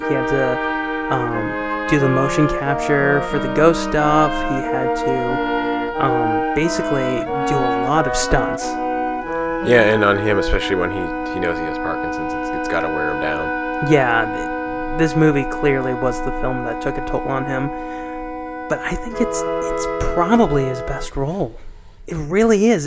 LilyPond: <<
  \new Staff \with { instrumentName = "flute" } { \time 4/4 \tempo 4 = 91 ais'2 c''4 d''4 | dis''2 f''2~ | f''4 g''4 e''4 fis''4 | dis''8 e''8 fis''4 gis''2 |
fis''1~ | fis''1~ | fis''1~ | fis''4 e''2. | }
  \new Staff \with { instrumentName = "oboe" } { \time 4/4 g'2 gis'2 | ais'2 c''4 ais'4~ | ais'2 b'4 cis''4 | fis'4 b'2.~ |
b'1~ | b'1~ | b'1~ | b'1 | }
  \new Staff \with { instrumentName = "clarinet" } { \time 4/4 dis'2. f'4 | ais4 dis'2. | d'4 dis'2 cis'4 | b8 cis'8 dis'4 e'2 |
dis'1~ | dis'1~ | dis'1~ | dis'4 gis'2. | }
  \new Staff \with { instrumentName = "bassoon" } { \time 4/4 dis2 gis4 f4 | dis8 f8 g4 gis4 ais4 | ais,4 dis4 gis4 ais4 | b4 b,4 e8 fis8 gis8 e8 |
b1~ | b1~ | b1~ | b4 e2. | }
>>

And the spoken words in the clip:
He had to um, do the motion capture for the ghost stuff. He had to um, basically do a lot of stunts. Yeah, and on him, especially when he he knows he has Parkinson's, it's it's got to wear him down. Yeah, th- this movie clearly was the film that took a toll on him. But I think it's it's probably his best role. It really is.